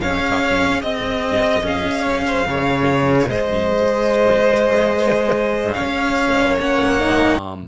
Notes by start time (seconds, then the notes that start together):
0.00 C#4 G#4 C#5 F5
0.81 C4 D#5
1.62 C#4 F5
2.01 C#5
2.27 C5
2.46 C#3 C#5
3.28 G#3 C5 D#5
5.73 C#4 C#5 F5
6.59 A#3 C#4 F#5
6.99 D#4